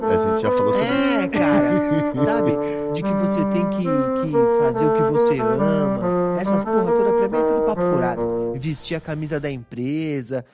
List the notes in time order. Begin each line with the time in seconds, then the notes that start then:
0.00 A3
0.41 B3
0.85 C#4
1.33 D4
2.14 D3
3.01 G3
3.83 C4
4.32 A#3
4.73 A3
5.13 A#3
5.37 A3
5.57 G3
6.00 F3
6.44 G3
6.64 A3
6.85 A#3
7.31 D#3
7.75 F3
8.14 A#2